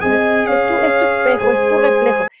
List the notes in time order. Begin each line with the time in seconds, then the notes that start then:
0.00 C4 G#4 D#5 G#5
0.45 C#4 C#5 F5
1.38 G#3 C5 G#5